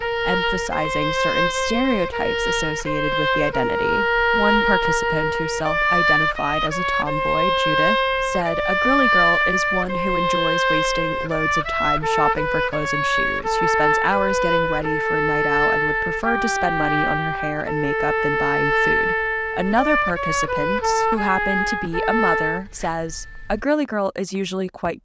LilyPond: \new Staff \with { instrumentName = "oboe" } { \time 4/4 \tempo 4 = 85 ais'4 c''2 ais'4 | c''4 ais'2. | d''4 dis''8 cis''8 c''2 | d''2 c''2 |
d''8 e''8 a'8 b'8 cis''4 a'4 | b'4 a'2 g'4~ | g'4 a'2. | d''8 cis''8 b'8 a'8 gis'4 a'4 | }